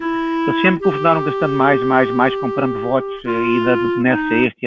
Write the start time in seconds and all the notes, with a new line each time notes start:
0.00 E4
0.79 G4
3.24 F4
4.05 D#4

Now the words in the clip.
Eles sempre governaram gastando mais, mais, mais, comprando votos eh, e dando benesses a este